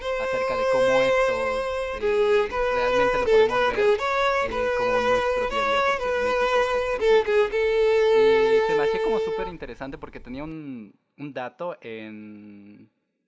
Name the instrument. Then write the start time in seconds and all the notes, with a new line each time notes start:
violin
0.00 C5
2.00 G#4
2.50 B4
3.25 A4
3.48 B4
3.75 G#4
3.98 C#5
4.51 B4
5.50 C#5
5.99 B4
7.00 A4
7.25 G#4
7.51 A4